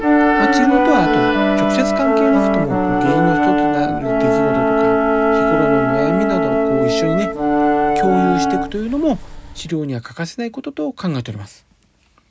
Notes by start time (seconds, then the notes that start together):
0.00 D4 A4 F#5
0.35 C#4
0.68 B3 B4
1.03 A3
1.32 G3 E5
1.99 A3 C#4 A4
2.32 G3
2.67 F#3 D4 F#5
3.01 E3
3.36 D3
4.01 A3 C#4 E5
7.33 D3 D4 F#5
8.02 C#4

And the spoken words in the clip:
まあ、治療とはあと直接関係なくともこう原因の一つとなる出来事とか日頃の悩みなどをこう一緒にね共有していくというのも治療には欠かせないことと考えております。